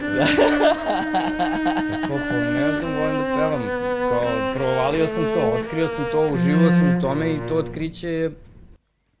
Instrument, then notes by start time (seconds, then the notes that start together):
cello
0.00 D4
0.71 D#4
2.12 D4
2.82 C4
3.52 B3
4.23 C4
4.56 A#3
4.96 A3
5.64 A#3
6.33 F3
7.04 A#2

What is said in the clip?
Kao. ja kao, pa ne znam, volim da pevam. Kao, provalio sam to, otkrio sam to, uživao sam u tome i to otkriće je